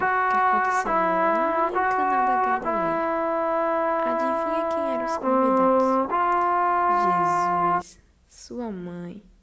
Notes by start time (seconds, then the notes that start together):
0.00 F#4
0.85 E4
1.74 F#4
2.63 E4
5.21 C4
6.10 F4